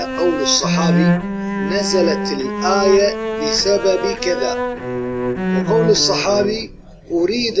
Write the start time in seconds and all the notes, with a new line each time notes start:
0.00 C4
0.63 F3
1.20 G3
2.42 G#3
2.99 A3
3.59 A#3
4.17 B3
4.78 B2
5.35 F#3
5.65 E3
5.97 D3
6.25 B2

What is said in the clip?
قول الصحابي نزلت الآية بسبب كذا. وقول الصحابي أريد